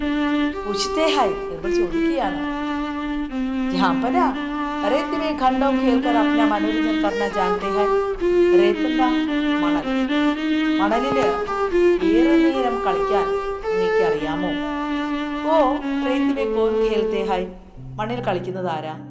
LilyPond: \new Staff \with { instrumentName = "viola" } { \time 4/4 \tempo 4 = 110 d'4 g'2 f'8 e'8 | d'2 c'2 | d'2 c'4 d'4 | dis'4 ais'8 gis'8 g'4 f'4 |
dis'4 d'4 c'8 d'8 dis'4 | gis'4 g'8 f'8 e'4 g'4~ | g'4 a'4 d'2~ | d'4 cis'4 a2 | }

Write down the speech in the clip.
पूछते हैं, बीरबल चौधरी किया ना जहाँ पना? रेत में घंटों खेलकर अपना मनोरंजन करना जानते हैं। रेतंदा मणल मणल ഏറെ നേരം കളിക്കാൻ അങ്ങേക്ക് അറിയാമോ ഓ റേത്ത് മേ കോൻ ഖേൽത്തെ ഹായ് മണ്ണിൽ കളിക്കുന്നത് ആരാ